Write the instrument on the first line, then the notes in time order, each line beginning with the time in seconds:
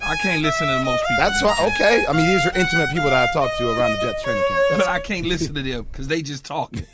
violin
0.00 G#5
0.43 E5
0.84 D#5
1.04 F5
1.26 F#5
1.47 A#5
1.66 G#5
2.12 F5
2.52 F#5
2.95 F5
3.40 D#5
4.23 C#5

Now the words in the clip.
I can't listen to most people. That's why. Okay. I mean, these are intimate people that I talked to around the Jets training camp. That's, But I can't listen to them because they just talking.